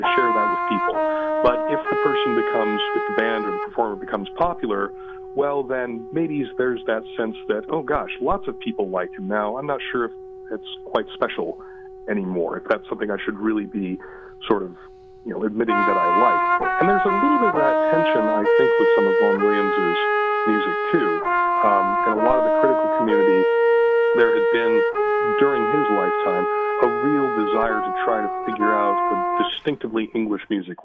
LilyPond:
\new Staff \with { instrumentName = "trombone" } { \time 4/4 \tempo 4 = 65 f'4 dis'4 gis'2 | fis'1~ | fis'1~ | fis'1~ |
fis'4 f'4 fis'8 f'8 dis'4 | ais'4 gis'2 f'4 | dis'4 ais'2 gis'4~ | gis'2 fis'4 f'4 | }